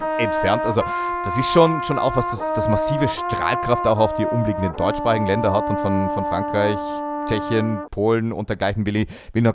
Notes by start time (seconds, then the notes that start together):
0.00 D#4
0.79 F4
2.39 D#4
3.16 F4
3.94 D#4
4.74 D4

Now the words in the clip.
entfernt. Also das ist schon, schon auch was, das, das massive Strahlkraft auch auf die umliegenden deutschsprachigen Länder hat und von, von Frankreich, Tschechien, Polen und dergleichen will ich, will ich noch